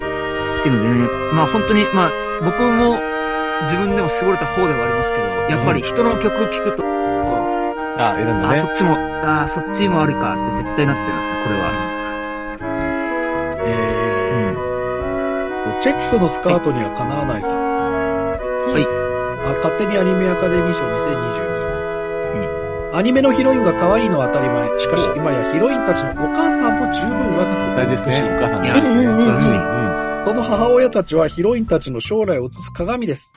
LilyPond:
<<
  \new Staff \with { instrumentName = "flute" } { \time 4/4 \tempo 4 = 62 dis''2~ dis''8 f''8 g''4 | f''2 dis''4 f''4 | g''2 ais''4 gis''4~ | gis''4 e''2 dis''8 e''8 |
fis''4 gis''4 fis''8 e''8 dis''4 | e''1 | c''4 d''4 e''4 fis''4 | e''2 d''2 | }
  \new Staff \with { instrumentName = "oboe" } { \time 4/4 ais'4 c''4. d''8 dis''4 | d''2 c''4 ais'4~ | ais'2. c''4~ | c''4 gis'4 cis''4 b'4~ |
b'2 cis''4 b'4~ | b'1 | a'4 fis'8 b'8 a'8 g'8 fis'4 | b'4 a'8 g'8 fis'2 | }
  \new Staff \with { instrumentName = "clarinet" } { \time 4/4 g'2 gis'4 ais'4~ | ais'2 g'8 gis'8 g'8 f'8 | dis'1~ | dis'4 e'4 fis'2~ |
fis'4 e'8 dis'8 cis'4 fis'4 | gis'1 | e'4 d'8 g'8 fis'8 e'8 d'4~ | d'4 cis'4 a2 | }
  \new Staff \with { instrumentName = "bassoon" } { \time 4/4 dis'4 c'4 gis4 dis'4 | ais2 c'4 d'4 | dis'2 g4 gis4~ | gis4 cis'8 b8 ais4 b8 cis'8 |
dis'4 gis4 ais4 b4 | e1 | a4 b4 cis'4 d'4 | g4 a4 d2 | }
>>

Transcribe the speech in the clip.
っていうのでね、まあ本当に、まあ僕も自分でも絞れた方ではありますけど、やっぱり人の曲聴くと、あ、選んだあ、ねそっ。ちも、あ、そっちもありかって絶対なっちゃいますね、これは。えうん。ーと、チェックのスカートにはかなわないさん。はい。あ、勝手にアニメアカデミー賞2022。うんアニメのヒロインが可愛いのは当たり前。しかし今やヒロインたちのお母さんも十分若く大事です美しいね。お母さんいや、大事ですね。素晴らしい。うん。その母親たちはヒロインたちの将来を映す鏡です。